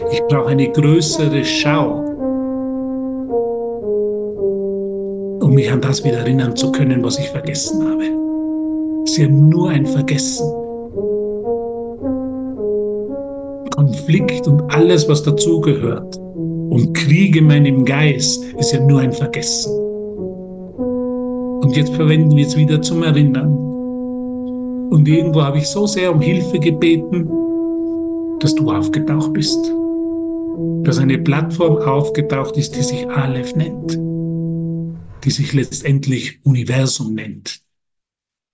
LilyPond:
\new Staff \with { instrumentName = "tuba" } { \time 4/4 \tempo 4 = 55 ais4 dis'8 d'8 c'4 ais8 gis8 | g4 gis8 ais8 c'8 cis'8 dis'4~ | dis'4 c'8 ais8 gis8 ais8 c'8 gis8 | cis'4 b8 a8 gis8 fis8 e4 |
b4 ais4 gis8 fis8 b4~ | b2. cis'4 | b4 e'4 dis'4 e'4 | e4 a4 b4 e4 | }